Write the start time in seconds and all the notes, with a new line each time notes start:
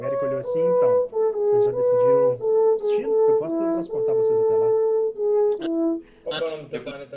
0.00 C#5
0.43 B4
1.12 A4
1.33 G#4
1.72 B4
2.39 A4
2.80 G#4
3.03 A4
3.43 E4
3.89 A4
5.15 G#4
5.59 E4